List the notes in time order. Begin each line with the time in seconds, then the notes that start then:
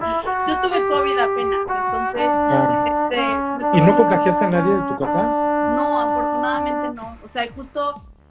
0.00 E4
0.25 F#4
0.71 G4
1.68 F#4
2.17 D4
3.15 C#4
3.60 D4
4.52 C#4
5.05 D4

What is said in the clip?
Yo tuve COVID apenas, entonces, Ah, este... me ¿Y no contagiaste a nadie de tu casa? No, afortunadamente no. O sea, justo